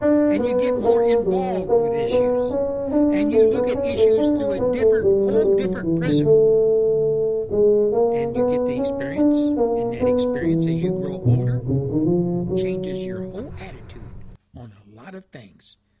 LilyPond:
\new Staff \with { instrumentName = "tuba" } { \time 4/4 \tempo 4 = 144 d'4 b4 ais4 fis4 | ais4 b4 cis'4 d'4 | a8 b8 cis'8 a8 d'8 cis'8 b8 a8 | g8. a16 g8 fis8 e8 d8 a4~ |
a2 gis4 ais4 | b4 cis'4 d'4 ais4 | b4 e4 fis4 b,4 | cis8 dis8 f4 fis2 | }